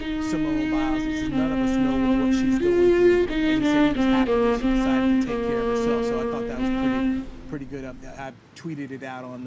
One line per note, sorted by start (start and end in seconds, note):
0.00 1.31 D#4
1.31 2.60 C4
2.60 3.26 F4
3.29 3.61 D#4
3.61 3.94 D4
3.95 4.26 C4
4.26 4.59 A#3
4.60 5.26 C4
5.26 6.58 A#3
6.58 7.23 C4